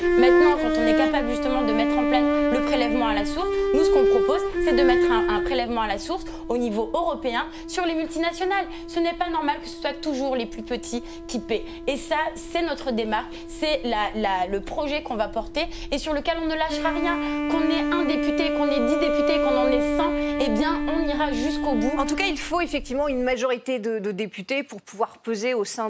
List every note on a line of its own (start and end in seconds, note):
0.00 0.55 F4
0.55 1.12 D#4
1.12 3.38 D4
3.39 4.52 G4
4.53 5.65 F4
5.65 16.68 E4
16.68 22.34 D4